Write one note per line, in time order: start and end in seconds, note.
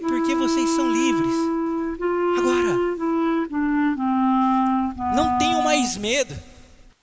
0.00 1.97 E4
1.98 2.96 F4
2.96 3.46 E4
3.49 3.95 D4
3.95 4.93 C4
4.94 5.93 B3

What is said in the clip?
Porque vocês são livres. Agora, não tenham mais medo.